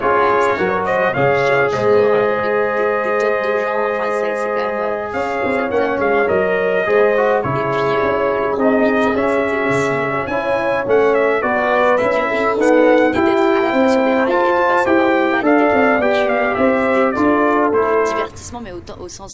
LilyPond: <<
  \new Staff \with { instrumentName = "trumpet" } { \time 4/4 \tempo 4 = 105 cis''4. dis''8 f''4 dis''4~ | dis''1~ | dis''4 f''4 fis''8 f''8 dis''4~ | dis''4 cis''2 dis''4 |
e''2 gis''4 fis''8 e''8 | d''4 e''4 fis''4 g''4~ | g''4 a''4 g''4 f''4 | g''8 f''8 e''4 d''4 c''4 | }
  \new Staff \with { instrumentName = "horn" } { \time 4/4 gis'4 ais'8 c''8 cis''4 c''4~ | c''1~ | c''4 cis''2. | c''4 gis'2.~ |
gis'2 cis''2 | b'4. a'4. g'4 | c''2. d''4~ | d''4 c''4 a'2 | }
  \new Staff \with { instrumentName = "trombone" } { \time 4/4 f'4 fis'4 gis'2~ | gis'1~ | gis'2 cis'4 ais'4 | gis'8 fis'8 e'2 dis'4 |
cis'2 e'4 cis'4 | fis'4 e'4 b4 e'4~ | e'4 f'4 g'4 a'4 | g'2 f'4 e'4 | }
  \new Staff \with { instrumentName = "tuba" } { \time 4/4 cis'4 fis4 cis4 gis4~ | gis1~ | gis4 cis'8 c'8 ais8 gis8 fis4 | gis4 cis4 cis'4 c'4 |
cis'4 cis4 cis'4 a4 | b4 cis'4 dis'4 e'4 | c'4 f'4 e'4 d'8 c'8 | b4 c'4 d'4 a4 | }
>>